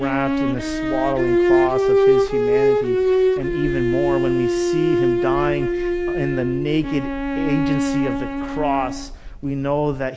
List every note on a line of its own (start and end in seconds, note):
0.00 0.57 C#4
0.57 1.14 D#4
1.17 1.70 F4
1.70 2.26 G4
2.28 2.83 G#4
2.83 3.40 F#4
3.41 6.81 F4
6.81 9.07 C#4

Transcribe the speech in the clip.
wrapped in the swaddling cloths of His humanity, and even more when we see Him dying in the naked agency of the cross, we know that